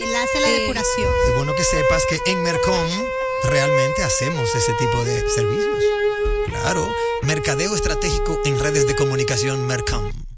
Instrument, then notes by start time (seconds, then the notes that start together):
violin
0.00 C5
0.75 B4
1.42 C5
2.17 B4
2.89 C5
4.33 A#4
5.04 G#4
6.50 A#4
7.24 G#4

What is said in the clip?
Él hace la eh, depuración. Es bueno que sepas que en Mercom realmente hacemos ese tipo de servicios. Claro, mercadeo estratégico en redes de comunicación Mercom.